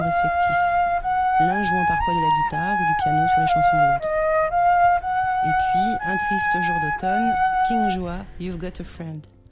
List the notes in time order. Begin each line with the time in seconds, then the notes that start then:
0.00 F5
1.01 F#5
1.51 G#5
2.00 A#5
2.51 G#5
2.99 F#5
3.48 F5
3.99 D#5
4.50 F5
5.00 F#5
5.99 G#5
7.00 F#5